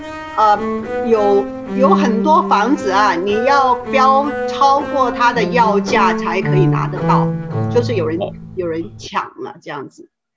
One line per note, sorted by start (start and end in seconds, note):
0.00 0.55 D#4
0.57 0.84 A3
0.85 1.12 B3
1.12 1.66 C4
1.66 2.74 G3
2.74 3.28 C4
3.30 3.85 B3
3.85 4.24 A3
4.24 4.79 B3
4.80 5.34 C4
5.34 5.60 F3
5.60 5.87 G3
5.91 6.43 A3
6.43 6.97 D3
7.00 7.52 E3
7.52 8.06 A2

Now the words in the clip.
呃，有有很多房子啊，你要标超过它的要价才可以拿得到，就是有人有人抢了这样子。